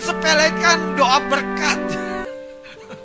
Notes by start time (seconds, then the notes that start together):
0.00 F#3 A3 A4 D5
1.13 G3 B3 G4
1.71 F#4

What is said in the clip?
sepelekan doa berkat.